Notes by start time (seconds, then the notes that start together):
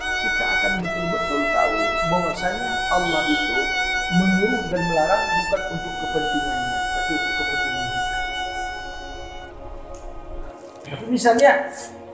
0.00 F#5
0.84 E5
2.36 F#5
4.76 A5
5.56 F#5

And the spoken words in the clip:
kita akan betul-betul tahu bahwasanya Allah itu menyuruh dan melarang bukan untuk kepentingannya, tapi untuk kepentingan kita. Tapi misalnya